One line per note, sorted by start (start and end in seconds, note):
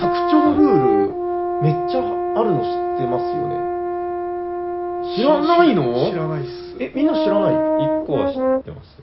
0.00 0.55 F4
0.55 1.09 G4
1.09 6.92 F4
6.96 8.07 D#4
8.08 8.33 C#4
8.33 8.61 C4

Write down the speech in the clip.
拡張ルール、めっちゃあるの知ってますよね。知らないの？知らないっす。え、みんな知らない？一個は知ってます。